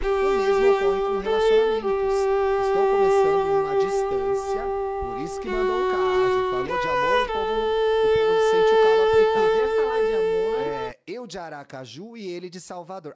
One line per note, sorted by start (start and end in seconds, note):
0.02 1.23 G4
1.24 1.82 A4
1.82 5.45 G4
5.45 6.66 F#4
6.69 7.27 B4
7.27 10.91 A4